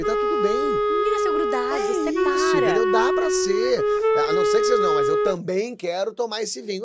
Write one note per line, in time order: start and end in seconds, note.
0.01 2.13 G#4
2.13 3.74 F#4
3.74 4.00 G#4
4.00 4.27 A4
4.27 5.34 G#4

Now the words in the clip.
e tá tudo bem. Ninguém nasceu grudado, é isso, separa. entendeu? Dá pra ser. É, A não ser que vocês não, mas eu também quero tomar esse vinho.